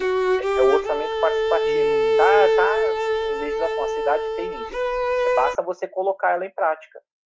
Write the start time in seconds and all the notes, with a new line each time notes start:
0.00 F#4
0.42 G4
0.85 A4
4.72 B4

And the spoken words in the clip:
É, é o orçamento participativo. Isso. Tá, tá em legislação, a cidade tem isso. É, basta você colocar ela em prática.